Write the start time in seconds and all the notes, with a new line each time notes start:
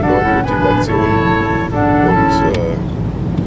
0.00 D4 F#4 A4 F#5
0.22 C#4 E4
0.43 B3 D4 B4 G#5
0.83 A3 E4 C#5 A5
1.70 D4 A4 F#5
2.09 C#4 E4 A5